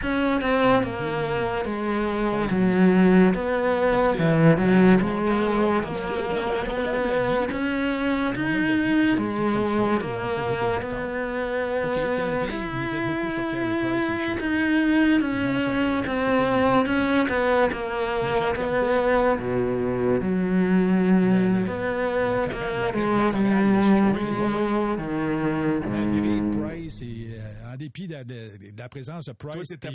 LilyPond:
\new Staff \with { instrumentName = "cello" } { \time 4/4 \tempo 4 = 72 cis'8 c'8 ais4 gis4 fis4 | b4 e8 fis8 gis4 ais4 | b4 cis'4 dis'4 gis4 | ais4 b2 e'4~ |
e'4~ e'16 dis'4 cis'4 c'8.~ | c'16 cis'8 b8 ais4 b4 b,8.~ | b,16 fis4.~ fis16 b4 ais8 gis8 | g4 gis4 dis4 gis,4 | }